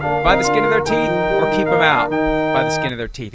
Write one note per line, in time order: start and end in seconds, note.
0.00 0.25 A#3
0.00 0.21 D4
0.00 0.82 F5
0.06 2.89 A#4
0.24 0.44 C4
0.24 0.43 D#4
0.43 0.63 D4
0.43 0.85 F4
0.63 0.84 A#3
0.85 1.06 D#3
0.85 1.90 D#4
0.85 1.65 G5
1.06 1.27 F3
1.28 1.47 G3
1.47 1.67 D#3
1.65 2.08 A#3
1.65 2.07 F5
1.91 2.10 D4
2.08 2.89 D#3
2.08 2.89 D#4
2.08 2.89 G5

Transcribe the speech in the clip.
by the skin of their teeth or keep them out by the skin of their teeth.